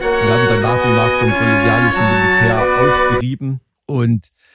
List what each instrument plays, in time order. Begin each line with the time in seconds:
0.00 bassoon A#3, cello F#4, oboe C#5 F#5
0.61 bassoon B3, oboe D#5 G#5
1.27 bassoon C#4, cello F4, oboe C#5
1.93 bassoon F#3, cello F#4, oboe A5
2.55 bassoon B3, oboe B4 D5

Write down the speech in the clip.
und werden dann nach und nach vom bolivianischen Militär aufgerieben und